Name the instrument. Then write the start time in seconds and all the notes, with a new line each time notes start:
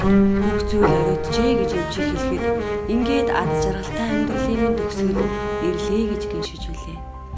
double bass
0.00 G3
0.40 G#3
0.86 D#3
1.28 A#3
1.74 D#4
1.97 D4
2.15 C4
2.38 A#3
2.58 G#3
3.01 A#3
3.44 D#3
3.90 D#4
4.08 D4
4.32 C4
4.54 A#3
4.75 G#3
4.94 G3
5.19 G#3